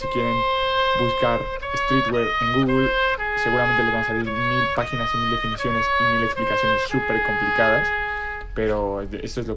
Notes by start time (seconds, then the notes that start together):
0.00 C5
1.61 C#5
2.12 D#5
2.67 C5
3.18 G#4
4.25 C#5
4.79 D#5
5.58 C#5
6.35 C5
6.89 G#4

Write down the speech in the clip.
si quieren buscar streetwear en Google, seguramente les van a salir mil páginas y mil definiciones y mil explicaciones súper complicadas, pero esto es lo